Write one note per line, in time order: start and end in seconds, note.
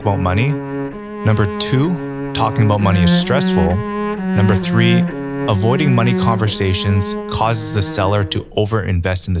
0.00 0.91 C#3
0.91 1.83 G#3
1.85 2.78 C#3
2.81 3.24 F3
3.24 3.70 F#3
3.71 4.17 G#3
4.17 4.61 F#3
4.61 5.07 F3
5.11 5.52 C#3
5.52 6.44 F#3
6.52 7.42 G#3
7.42 8.35 D#3